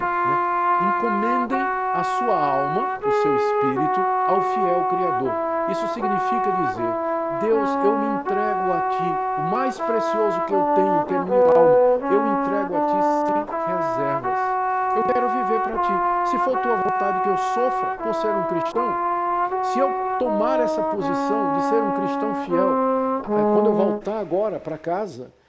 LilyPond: \new Staff \with { instrumentName = "trombone" } { \time 4/4 \tempo 4 = 80 f'2 fis'2 | gis'4 fis'2 e'4 | fis'4 e'4 cis'4 fis'4~ | fis'4 e'4 d'8. cis'16 b4 |
cis'4 d'4 e'4 fis'4~ | fis'4 f'4 fis'2 | e'4 f'4 fis'4 dis'4 | cis'2 c'4 gis4 | }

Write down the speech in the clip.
Né? Encomendem a sua alma, o seu espírito, ao fiel Criador. Isso significa dizer: Deus, eu me entrego a Ti, o mais precioso que eu tenho, que é minha alma, eu entrego a Ti sem reservas. Eu quero viver para Ti. Se for Tua vontade que eu sofra por ser um cristão, se eu tomar essa posição de ser um cristão fiel, eh, quando eu voltar agora para casa